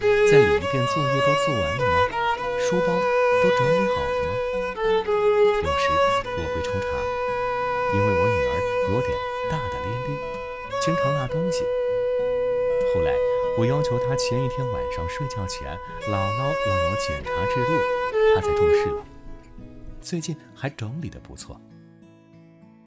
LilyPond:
\new Staff \with { instrumentName = "violin" } { \time 4/4 \tempo 4 = 101 gis'4 cis''2 b'8 ais'8 | b'1 | a'8 gis'4 cis''4 b'4.~ | b'1~ |
b'2 cis''4 b'4~ | b'1~ | b'2. cis''4~ | cis''4 b'4. a'8 gis'4 | }